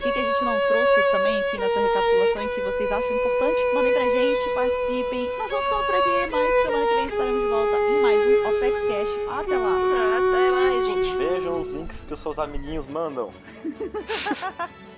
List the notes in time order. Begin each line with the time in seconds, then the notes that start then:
0.00 C#5
1.57 A#4
2.36 B4
5.49 C#5
6.31 B4
6.68 A#4
7.09 G#4
9.46 F#4